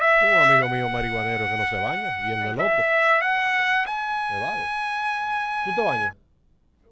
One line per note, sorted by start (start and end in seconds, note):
0.00 0.62 E5
0.62 2.55 F#5
2.58 3.21 E5
3.21 3.85 F#5
3.86 6.12 G#5